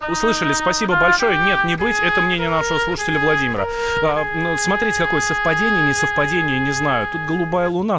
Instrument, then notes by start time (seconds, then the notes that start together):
oboe
0.01 D#4
0.89 F4
1.18 G4
1.78 G#4
2.38 A#4
2.97 G#4
3.56 A#4
4.15 G#4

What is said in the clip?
Услышали. Спасибо большое. Нет, не быть. Это мнение нашего слушателя Владимира. А, ну, смотрите, какое совпадение, не совпадение, не знаю. Тут голубая луна,